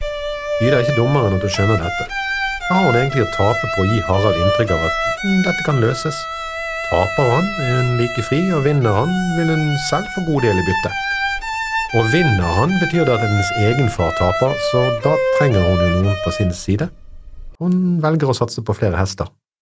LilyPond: \new Staff \with { instrumentName = "violin" } { \time 4/4 \tempo 4 = 116 d''2. e''8 f''8 | g''4 f''4 e''2 | d''4 e''4 fis''4 e''4~ | e''1~ |
e''4 fis''2. | a''4 g''4 a''4 g''4 | a''8 g''8 f''2 e''4 | d''4 c''4 d''4 dis''4 | }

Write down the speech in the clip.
Gyda er ikke dummere enn at hun skjønner dette. Hva har hun egentlig å tape på å gi Harald inntrykk av at mm, dette kan løses? Taper han, er hun like fri, og vinner han, vil hun selv få god del i byttet. Og vinner han, betyr det at hennes egen far taper, så da trenger hun jo noen på sin side. Hun velger å satse på flere hester.